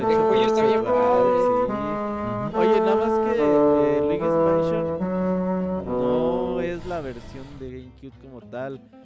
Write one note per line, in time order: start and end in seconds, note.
0.00 0.83 A3
0.84 1.67 B3
1.67 2.50 G#3
2.52 3.35 A3
3.36 4.18 D3
4.18 4.98 E3
4.98 5.82 F#3
5.85 6.68 B2